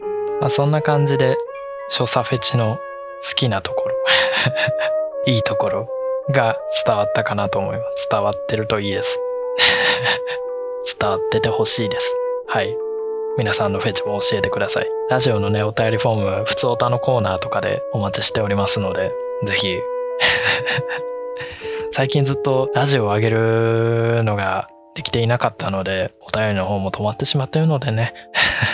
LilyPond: \new Staff \with { instrumentName = "horn" } { \time 4/4 \tempo 4 = 82 gis'4 ais'4 cis''2~ | cis''4 c''4 dis''4 cis''4 | c''8 cis''8 dis''4 cis''2 | b'2. a'4 |
b'4 a'2 b'4 | a'4. b'8 cis''2~ | cis''4 b'2.~ | b'4. a'8 gis'2 | }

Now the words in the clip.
まあ、そんな感じで所作フェチの好きなところいいところが伝わったかなと思います。伝わってるといいです。伝わっててほしいです。はい。皆さんのフェチも教えてください。ラジオのねお便りフォーム普通おたのコーナーとかでお待ちしておりますのでぜひ。最近ずっとラジオを上げるのができていなかったので、お便りの方も止まってしまっているのでね、